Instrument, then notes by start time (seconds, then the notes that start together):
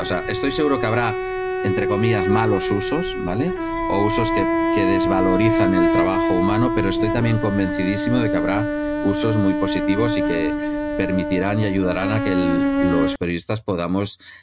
cello
0.00 F#4
3.56 E4
7.20 D4
11.98 C#4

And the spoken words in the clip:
O sea, estoy seguro que habrá entre comillas, malos usos, ¿vale? O usos que, desvalorizan el trabajo humano, pero estoy también convencidísimo de que habrá usos muy positivos y que permitirán y ayudarán a que los periodistas podamos